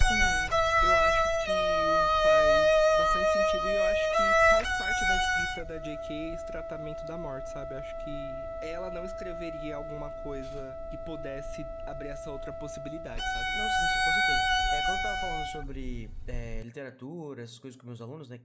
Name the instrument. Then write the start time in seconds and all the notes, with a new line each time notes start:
violin
0.00 F#5
0.51 E5
1.46 D#5
4.13 E5
4.63 F#5
5.61 E5
13.19 F#5